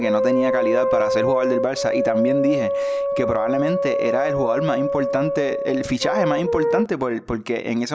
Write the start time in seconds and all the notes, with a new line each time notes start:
0.00 C5
1.73 C#5
6.00 C5
6.43 A#4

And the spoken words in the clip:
Que no tenía calidad para ser jugador del Barça. Y también dije que probablemente era el jugador más importante, el fichaje más importante, por, porque en ese